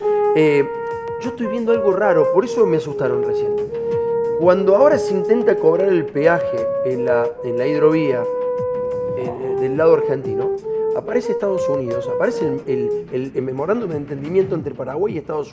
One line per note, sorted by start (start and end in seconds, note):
0.00 0.39 G#4
0.39 1.41 A#4
1.42 1.62 C5
1.65 2.01 C#5
2.01 2.42 C5
2.45 2.86 A#4
2.87 3.68 G#4
3.68 4.49 A#4
4.49 6.12 G#4
6.14 6.94 C#5
6.94 7.35 A#4
7.35 9.38 B4
9.38 9.79 G4
9.80 10.20 A4
10.20 10.61 G4
10.61 11.02 A4
11.03 11.22 G#4
11.22 11.42 A#4
11.45 11.84 C5
11.84 12.03 C#5
12.03 12.22 B4
12.22 12.63 A#4
12.65 13.06 G#4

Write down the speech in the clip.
eh, yo estoy viendo algo raro, por eso me asustaron recién. Cuando ahora se intenta cobrar el peaje en la, en la hidrovía eh, del lado argentino, aparece Estados Unidos, aparece el, el- el- el memorándum de entendimiento entre Paraguay y Estados